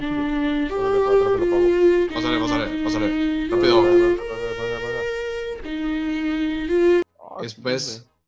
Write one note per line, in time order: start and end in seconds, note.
0.00 0.70 D4
0.70 1.38 G4
1.38 2.09 F4
2.10 2.45 D#4
2.45 2.62 D4
2.65 3.49 D#4
3.49 4.18 F4
4.18 5.59 A#4
5.64 6.68 D#4
6.68 7.02 F4